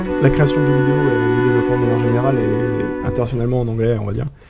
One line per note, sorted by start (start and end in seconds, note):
0.00 3.25 D4
0.00 3.21 F#4
0.00 3.26 B4
0.07 3.28 B3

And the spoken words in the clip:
la création de jeux vidéo et le développement de manière générale est, est internationalement en anglais, on va dire.